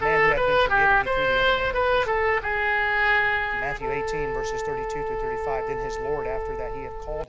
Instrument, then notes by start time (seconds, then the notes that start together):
oboe
0.00 A4
0.36 B4
0.69 G4
1.05 C5
1.73 B4
2.06 A4
2.42 G#4
3.80 A4